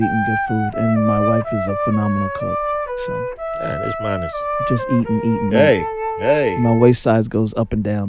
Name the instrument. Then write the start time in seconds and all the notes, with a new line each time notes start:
flute
0.00 G5
0.47 F#5
0.72 E5
0.95 D5
1.44 E5
1.67 D5
1.91 C#5
2.39 D5
2.86 B4
3.37 E5
4.32 D5
4.77 C5
5.04 A#4
5.53 A4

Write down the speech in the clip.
eaten good food, and my wife is a phenomenal cook. So man, this man is. Just eating, eating. eat and eat. Hey, hey. My waist size goes up and down